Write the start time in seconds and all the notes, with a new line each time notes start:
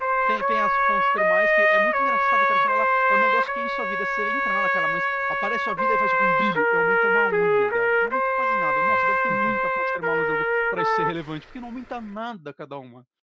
0.00 C5
0.40 C#5
1.16 D#5
1.93 C#5
2.68 C5
3.46 C#5
5.77 C5
6.55 A#4
7.32 G#4
7.71 A#4
8.11 C5
10.02 A#4
10.76 A4